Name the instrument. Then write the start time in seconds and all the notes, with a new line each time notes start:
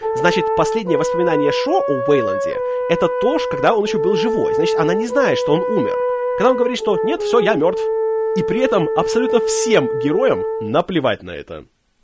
horn
0.01 A4
0.85 B4
1.67 C#5
2.52 B4
3.83 A4
5.08 B4
6.78 A4
7.16 G#4
7.61 A4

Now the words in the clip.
Значит, последнее воспоминание Шо о Уэйланде— это то, когда он еще был живой. Значит, она не знает, что он умер. Когда он говорит, что «нет, все, я мертв». И при этом абсолютно всем героям наплевать на это.